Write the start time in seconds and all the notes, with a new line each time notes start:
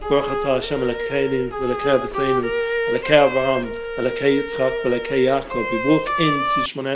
0.01 G#4
0.62 A#4
1.50 G#4
2.13 G4
2.42 A#4
3.02 C5
3.63 A#4
5.50 C5
6.06 D5